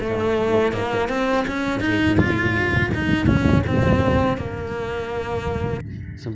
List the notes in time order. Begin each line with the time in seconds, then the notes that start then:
0.00 A3
0.72 A#3
1.08 C4
1.47 C#4
1.80 D#4
2.17 F4
2.94 D#4
3.26 C#4
3.67 C4
4.37 A#3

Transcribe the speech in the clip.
ऐसा लोग कहते हैं, वैसे इतनी ईजी भी नहीं होती, देखा जाए इसमें